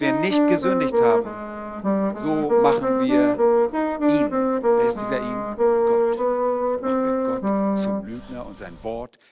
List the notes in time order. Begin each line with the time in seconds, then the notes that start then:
0.00 D#4
0.29 D4
0.61 C4
0.91 A#3
1.23 G#3
1.82 G3
2.13 G#3
2.48 A#3
2.81 C4
3.07 D4
3.37 A#3
3.72 D#4
3.99 D4
4.30 C4
4.62 A#3
4.95 G#3
5.57 A#3
6.16 B3
6.81 C4
7.41 G3